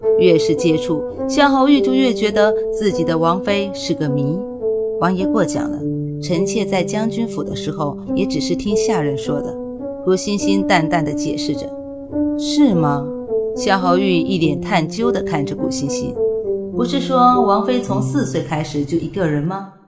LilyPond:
\new Staff \with { instrumentName = "tuba" } { \time 4/4 \tempo 4 = 104 a4 b4 c'4 g4 | a4 b4 cis'4 b4 | a4 d'4 d4 g4~ | g2 c'4 a4 |
b4 cis'4 d'2 | cis'4 d'4 b4 a8 b8 | c'4 f4 g4 c'8 b8 | a8 g8 f4 g4 c4 | }